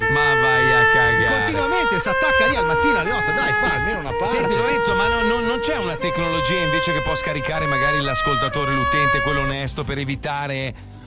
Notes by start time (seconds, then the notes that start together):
0.00 A4
1.52 A#4
2.05 C5
2.54 A#4
3.04 G#4
4.09 A#4
6.00 C5
7.53 C#5
8.03 D#5
8.51 C#5